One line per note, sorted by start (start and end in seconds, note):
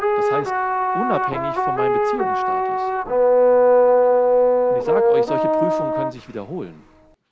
0.00 0.44 G#4
0.44 1.32 F#4
1.34 1.55 E4
1.55 1.76 F#4
1.76 2.18 G#4
2.18 3.06 F#4
3.08 4.83 B3
4.83 5.26 A#3
5.26 6.14 D#4